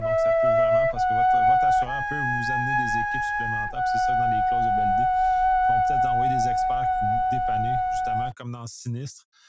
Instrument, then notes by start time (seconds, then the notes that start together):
flute
0.00 E5
0.93 F#5
1.85 G#5
3.69 F#5